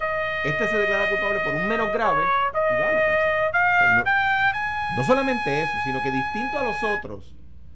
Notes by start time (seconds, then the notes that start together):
0.00 D#5
2.02 C#5
2.53 D#5
3.52 F5
4.05 G5
4.53 G#5